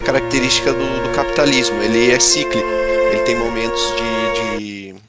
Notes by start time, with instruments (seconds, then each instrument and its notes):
0.00 cello A#2, viola F4, violin A#4 C#5
1.17 cello A#3
2.29 cello A3, violin C5
3.43 cello A#3, violin A#4 C#5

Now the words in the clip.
característica do, do capitalismo, ele é cíclico, ele tem momentos de, de,